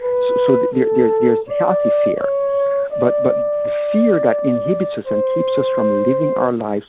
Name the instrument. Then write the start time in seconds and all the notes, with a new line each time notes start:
horn
0.00 B4
0.72 A4
1.47 D5
2.17 C#5
2.90 D5
5.04 C5